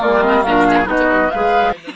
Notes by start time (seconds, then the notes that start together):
0.00 A#3 F4 D5
0.22 C4 D#5
0.42 A#2 D4 A#4 F5
0.67 G#4
0.85 B3 D#4 F#4 D#5
1.30 G#3 G#4 B4 F5